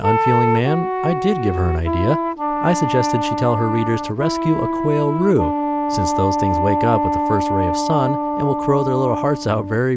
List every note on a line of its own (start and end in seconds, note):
0.02 0.60 A4
0.60 1.79 F#4
1.81 2.34 E4
2.34 4.13 D4
4.14 5.33 E4
5.33 9.78 D4